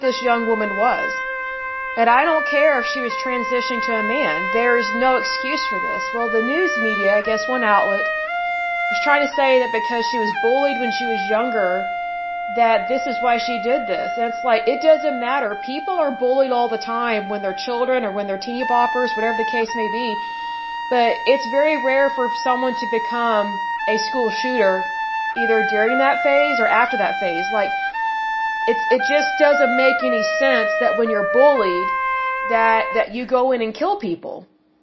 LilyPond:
\new Staff \with { instrumentName = "trumpet" } { \time 4/4 \tempo 4 = 58 c''2 d''4 c''4~ | c''2 d''4 dis''4 | f''4 ais''4 g''4 f''4~ | f''2. g''4~ |
g''2 a''4 ais''4~ | ais''2. a''4~ | a''8 g''8 f''4 g''4 a''4 | g''8 f''8 dis''4 d''8 c''4. | }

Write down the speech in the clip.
this young woman was. And I don't care if she was transitioning to a man. There is no excuse for this. Well, the news media, I guess one outlet, was trying to say that because she was bullied when she was younger, that this is why she did this. And it's like, it doesn't matter. People are bullied all the time when they're children or when they're teeny boppers, whatever the case may be. But it's very rare for someone to become a school shooter either during that phase or after that phase. Like, it it just doesn't make any sense that when you're bullied that that you go in and kill people